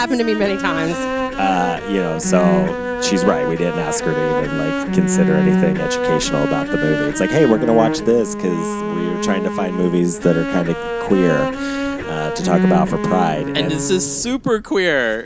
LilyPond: \new Staff \with { instrumentName = "cello" } { \time 4/4 \tempo 4 = 135 e'8 dis'8 cis'4 c'4 cis'8 b8 | ais4 fis4 b2 | ais4 b4 cis'4 fis4~ | fis4 b4 cis'4 d'4 |
dis'4 dis4 gis2~ | gis2. cis'4 | ais4 c'4 cis'4 ais4 | fis4 gis4 cis2 | }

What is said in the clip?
happened to me many times. Uh, you know, so she's right. We didn't ask her to even like consider anything educational about the movie. It's like, hey, we're gonna watch this because we're trying to find movies that are kind of queer uh, to talk about for Pride. and this is super queer.